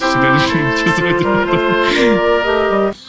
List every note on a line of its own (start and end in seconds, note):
0.00 0.49 C4
0.00 0.97 E4
0.00 0.48 G4
0.00 1.93 C5
0.48 0.96 A3
0.48 1.21 A4
0.96 1.21 F3
0.96 2.43 F4
1.23 1.45 G3
1.23 1.46 A#4
1.45 1.94 A3
1.45 1.93 C5
1.93 2.45 A#3
1.93 2.90 A#4
1.93 2.42 D5
2.42 2.69 A3
2.42 2.92 G4
2.42 2.91 D#5
2.69 2.93 G3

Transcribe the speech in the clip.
в следующем эпизоде потом.